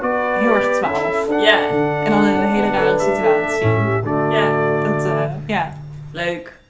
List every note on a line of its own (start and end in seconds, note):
0.00 0.85 B3
0.00 0.42 F#4
0.00 0.86 B4
0.00 0.82 D5
0.44 0.86 G4
0.82 1.27 C#4
0.82 1.28 E4
0.82 2.56 A4
0.82 1.25 E5
1.27 1.69 D4
1.27 3.60 D4
1.27 2.98 F#5
1.70 2.12 D3
2.12 2.33 D4
2.35 2.55 C#4
2.55 2.76 B3
2.55 3.19 B4
2.78 2.99 A3
2.98 3.19 G3
2.98 4.04 E5
3.19 3.61 A3
3.19 3.83 A4
3.60 4.02 A2
3.60 4.02 C#4
3.83 4.03 G4
4.02 5.29 D3
4.02 5.31 A3
4.02 5.29 F#4
4.02 5.32 D5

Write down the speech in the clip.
heel erg twaalf. Ja. En dan in een hele rare situatie. Ja. Dat, eh, ja. Leuk.